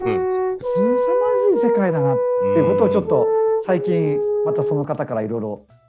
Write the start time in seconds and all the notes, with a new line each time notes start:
0.00 F#4
0.62 B4
1.52 A#4
1.83 B4
3.04 A4
3.65 G#4